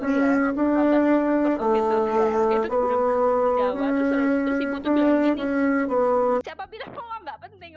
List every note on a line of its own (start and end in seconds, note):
0.00 0.54 C#4
0.55 1.59 D4
1.59 2.66 A3
2.68 3.73 B3
3.73 4.80 C#4
4.83 5.36 D4
5.36 5.87 C#4
5.87 6.41 B3